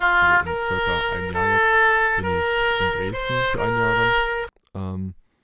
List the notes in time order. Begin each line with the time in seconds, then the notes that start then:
0.00 F4
0.45 A#4
1.33 A4
2.22 A#4
3.12 C5
3.57 A#4